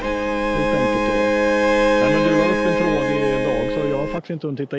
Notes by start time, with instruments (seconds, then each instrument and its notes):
0.00 cello G#3, viola D#4, violin C5 G#5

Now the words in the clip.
Helt enkelt då. Nej, men du la upp en tråd idag så jag har faktiskt inte hunnit titta